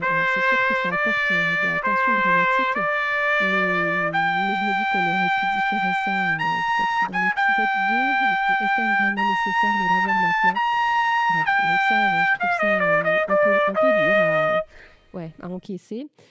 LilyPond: \new Staff \with { instrumentName = "trumpet" } { \time 4/4 \tempo 4 = 131 c''2 d''2 | c''2 d''2~ | d''4 g''2.~ | g''2 ais''4. gis''8 |
g''1 | ais''2 a''4 ais''4~ | ais''4 g''2 f''8 dis''8 | d''8 dis''8 d''4 dis''2 | }